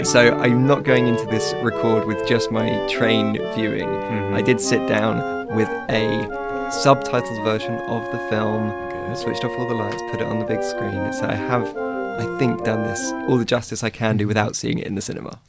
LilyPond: <<
  \new Staff \with { instrumentName = "clarinet" } { \time 4/4 \tempo 4 = 143 a'4. b'8 cis''4 d''4 | e''4 c''4 d''4 e''4 | d''8 c''8 b'2 dis''4 | f''4 g''4 gis''4 f''4~ |
f''4 ais''4 gis''2~ | gis''2 ais''2~ | ais''4 g''2. | f''2 g''2 | }
  \new Staff \with { instrumentName = "horn" } { \time 4/4 fis'4. gis'8 a'2 | b'4 a'4 g'2 | a'4 g'2. | gis'4 ais'4 c''4 gis'4 |
cis''1~ | cis''1 | d''2 c''4 g'4 | c''8 ais'4 a'8 d''4 c''8 ais'8 | }
  \new Staff \with { instrumentName = "saxophone" } { \time 4/4 d'2 e'4 fis'4 | e'2 d'4 c'4 | a4 d'2 c'4~ | c'4 cis'4 dis'4 cis'4~ |
cis'4. dis'8 f'2~ | f'1~ | f'4 g'8 f'8 dis'8 d'8 dis'8 d'8 | c'4 f'2 e'4 | }
  \new Staff \with { instrumentName = "tuba" } { \time 4/4 d2 a4 gis8 fis8 | gis4 a4 b4 c'4 | fis4 g2 c'4~ | c'4 ais4 gis4 cis'8 c'8 |
ais8 gis8 fis4 cis'2~ | cis'2 ais2~ | ais4 b4 c'4. ais8 | a8 g8 f4 ais4 c'4 | }
>>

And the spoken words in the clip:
Uh, so I'm not going into this record with just my train viewing. Mm-hmm. I did sit down with a subtitled version of the film, Good. switched off all the lights, put it on the big screen. So I have, I think, done this all the justice I can do Mm-hmm. without seeing it in the cinema.